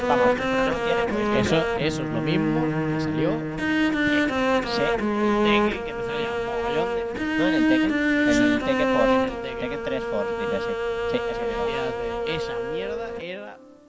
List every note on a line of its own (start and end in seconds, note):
0.00 0.36 B3
0.38 0.72 C4
0.72 1.07 A#3
1.10 1.45 G#3
1.47 1.80 A#3
1.80 3.58 D#3
3.58 3.93 D#4
3.93 4.29 D4
4.29 4.63 C4
4.63 4.98 A#3
5.00 5.71 G#3
5.72 7.15 A#3
7.18 7.89 D#4
7.89 8.60 D4
8.60 9.28 C4
9.28 13.21 A#3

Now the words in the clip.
conseguir Vamos, mejorar a no sus tiene. Eso, eso es lo mismo que salió en el Tekken. Sí. El Tekken que te salía mogollón de peña. ¿No en el Tekken? Sí, el señor. Tekken Force. En el Tekken Tekken 3 Force, dice así. Sí, esa que mierda. de esa mierda era